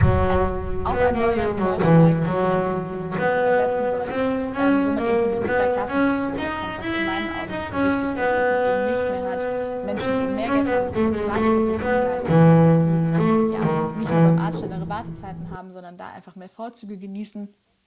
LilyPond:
\new Staff \with { instrumentName = "double bass" } { \time 4/4 \tempo 4 = 132 fis2 b8 ais8 gis8 fis8 | e4 fis2 b4~ | b4 c'4 cis'4 ais4 | b4 cis'4 dis'4 e'4~ |
e'8 dis'8 cis'4 b2~ | b2 c'4 cis'8 b8 | a8 gis8 a4 b4 e4~ | e4 a4 dis4 e4 | }